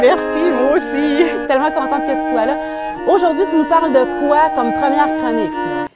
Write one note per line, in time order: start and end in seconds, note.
0.00 0.75 C4
0.00 0.73 D#4
0.00 0.77 G#4
0.00 1.50 G#5
0.76 1.50 A#3
0.76 1.49 D4
0.76 5.87 A#4
1.49 2.94 D#4
1.49 2.96 D#4
1.49 2.59 G5
2.59 2.95 G#5
2.94 4.41 D4
2.94 3.31 F4
2.94 4.05 A#5
3.31 3.68 D#4
3.69 4.42 F4
4.06 4.42 G#5
4.42 5.51 D#4
4.42 5.52 D#4
4.42 5.16 G5
5.16 5.87 A#5
5.51 5.87 D4
5.51 5.87 F4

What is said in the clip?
Merci, moi aussi. Tellement contente que tu sois là. Aujourd'hui, tu nous parles de quoi comme première chronique, là?